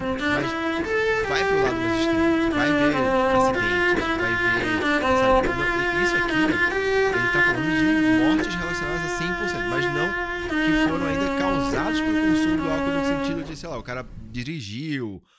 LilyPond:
\new Staff \with { instrumentName = "cello" } { \time 4/4 \tempo 4 = 143 c'8 d'8 e'4 a'4 g'4 | e'2 d'4 c'4~ | c'8 f'4 e'8 f'4 dis'8 d'8 | c'4 f'2 dis'8 f'8 |
g'4 f'4 dis'2 | f'1~ | f'4 dis'4 cis'2 | dis'2 cis'2 | }